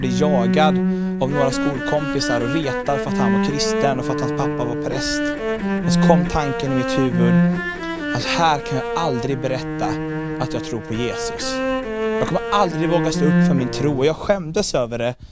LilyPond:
\new Staff \with { instrumentName = "cello" } { \time 4/4 \tempo 4 = 137 fis2. b8 cis'8 | d'8 cis'8 d'8 cis'8 b8 a8 g4 | a4 d2~ d16 d'8.~ | d'16 a8 g8 f4 ais4 c'8.~ |
c'16 f4 f'8 e'8 d'8 c'8 ais8.~ | ais4~ ais16 dis2~ dis8.~ | dis4 ais4 c'4 a4 | ais4 dis4 f4 ais,4 | }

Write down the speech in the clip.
blev jagad av några skolkompisar och retad för att han var kristen och för att hans pappa var präst. Och så kom tanken i mitt huvud, att här kan jag aldrig berätta att jag tror på Jesus. Jag kommer aldrig våga stå upp för min tro och jag skämdes över det,